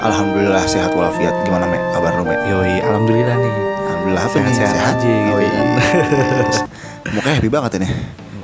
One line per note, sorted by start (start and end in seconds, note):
0.00 2.22 D#4
0.00 1.12 D#4
0.00 1.15 A#4
0.00 1.11 G5
1.12 2.22 F3
1.12 2.24 C5
1.12 2.23 A5
2.22 2.77 A#3
2.22 3.33 D4
2.22 4.46 D5
2.22 2.80 G5
2.79 3.31 A3
2.79 4.44 A#5
3.31 4.43 G3
3.31 5.55 G4
4.44 5.55 C4
4.44 5.55 D#5
4.44 6.66 A5
5.55 6.66 D4
5.55 6.66 F#4
5.55 6.11 D5
6.12 6.66 C5